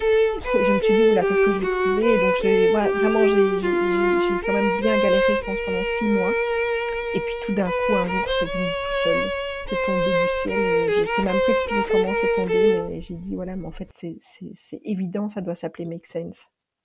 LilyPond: \new Staff \with { instrumentName = "violin" } { \time 4/4 \tempo 4 = 149 a'4 b'4 a'4 g'4 | fis'4 b'4 a'4 g'4~ | g'4 f'2 ais'4 | c''4. ais'2~ ais'8~ |
ais'2. b'4 | ais'8 c''8 cis''2. | c''2 ais'4 gis'8 ais'8 | c''4 ais'8 a'8 ais'4 a'4 | }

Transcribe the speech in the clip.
et je me suis dit, oula, qu'est-ce que je vais trouver? Et donc, j'ai, vraiment, j'ai, quand même bien galéré, je pense, pendant six mois. Et puis, tout d'un coup, un jour, c'est venu tout seul. C'est tombé du ciel. Je ne sais même plus expliquer comment c'est tombé, mais j'ai dit, voilà, mais en fait, c'est, évident, ça doit s'appeler Make Sense.